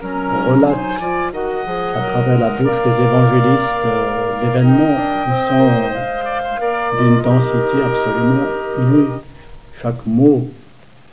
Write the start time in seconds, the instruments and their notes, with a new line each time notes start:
0.00 bassoon F#3, clarinet C#4, oboe A#4, flute A#5
0.64 clarinet D#4, oboe C5, flute G#5
0.99 bassoon F3, clarinet F4, oboe D5
1.31 bassoon D#3, clarinet F#4, oboe D#5, flute F#5
1.65 bassoon F3, clarinet G#4
1.97 bassoon F#3, clarinet A#4
2.29 bassoon G#3
2.62 bassoon A#3, oboe D5, flute F5
4.60 bassoon D#4, oboe D#5, flute G5
4.95 bassoon D4
5.27 bassoon C4, clarinet C5
5.57 bassoon A#3
5.91 bassoon G#3, flute F5
6.24 oboe D5
6.43 oboe C5
6.57 bassoon A#3, clarinet A#4, oboe D5
6.93 clarinet F4, flute D#5
7.22 bassoon D#3, clarinet G4, oboe A#4